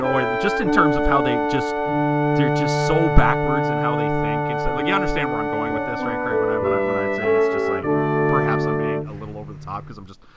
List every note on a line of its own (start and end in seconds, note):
0.00 0.62 C#4
0.00 0.61 E4
0.00 5.99 A4
0.00 0.64 G5
0.63 7.21 D4
0.63 1.86 D4
0.63 6.63 F#5
1.86 4.76 D3
4.76 5.68 D4
5.69 5.99 C#4
5.99 6.29 B3
5.99 7.21 B4
6.30 6.60 A3
6.61 7.21 G3
6.61 7.82 E5
7.21 7.82 A3
7.21 7.84 C#4
7.21 7.51 A4
7.51 7.82 G4
7.82 9.05 D3
7.82 9.06 A3
7.82 9.06 F#4
7.82 9.04 D5